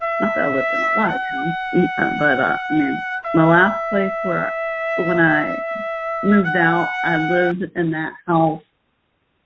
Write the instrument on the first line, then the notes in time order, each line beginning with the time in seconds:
trumpet
0.00 E5
1.08 F#5
3.23 E5
6.44 F#5